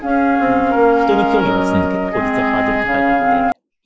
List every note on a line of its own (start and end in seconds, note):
0.00 2.13 C#4
0.00 0.38 C#4
0.00 0.70 G#4
0.00 1.43 F5
0.39 0.75 C4
0.70 1.08 A#3
0.70 2.11 A#4
1.08 1.42 G#3
1.42 2.13 F#3
1.42 2.85 D#5
2.11 2.85 G#3
2.11 2.83 C4
2.11 3.52 G#4
2.83 3.52 C#3
2.83 3.19 C#4
2.83 3.52 F5
3.19 3.52 C4